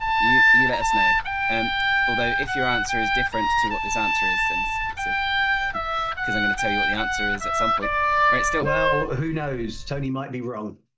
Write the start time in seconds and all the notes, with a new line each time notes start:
0.00 A5
0.72 A#5
0.81 A5
1.24 G5
2.47 F#5
2.88 G5
3.32 A#5
3.70 A5
4.96 G5
5.73 E5
6.16 F#5
6.57 G5
6.96 F#5
7.40 E5
7.81 D5
8.64 C5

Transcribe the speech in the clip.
you you let us know. Um, although if your answer is different to what this answer is, then it's a bit silly because I'm going to tell you what the answer is at some point. All right, still. Well, who knows? Tony might be wrong.